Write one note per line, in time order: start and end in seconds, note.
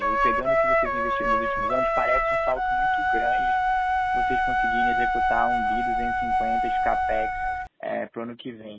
0.00 0.43 C#5
0.44 0.84 E5
0.84 1.69 C#5
1.69 2.54 E5
2.55 7.65 F#5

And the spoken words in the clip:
E aí pegando o que vocês investiram nos últimos anos, parece um salto muito grande vocês conseguirem executar um bi 250 de capex é, para o ano que vem.